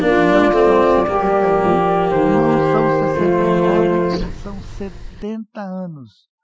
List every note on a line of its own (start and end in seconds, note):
0.00 0.52 A#3
0.00 0.53 D4
0.00 1.06 F4
0.00 2.10 D5
0.52 1.04 A3
0.52 1.06 C4
1.06 1.60 G3
1.06 3.15 A#3
1.06 3.16 G4
1.64 2.10 F3
2.10 3.15 D#3
2.10 4.20 C5
3.15 4.21 F3
3.15 4.20 A3
3.15 4.22 F4